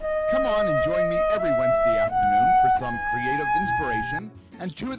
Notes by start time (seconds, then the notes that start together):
0.00 D#5
1.38 E5
2.08 F#5
2.80 G#5